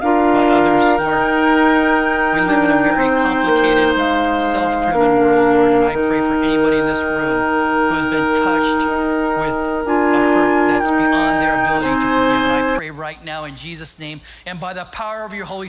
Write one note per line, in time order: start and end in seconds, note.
0.00 0.99 D4
0.00 0.99 F4
0.00 2.97 A#4
0.00 0.98 F5
0.98 4.92 D#4
0.98 2.46 D#4
0.98 3.93 G5
2.46 2.95 D4
2.95 3.44 C4
2.95 4.94 C5
3.45 3.94 A#3
3.95 4.92 G#3
3.95 5.93 F5
4.92 5.90 A#3
4.92 5.90 D4
4.92 11.81 A#4
5.90 8.86 D#3
5.90 9.84 D#4
5.90 9.86 G5
8.86 9.84 D#4
9.84 10.82 D4
9.84 10.83 F4
9.84 10.80 G#5
10.80 11.81 D#4
10.80 12.79 D#4
10.80 11.78 G5
11.81 12.79 C4
11.81 12.79 C5
11.81 12.79 G#5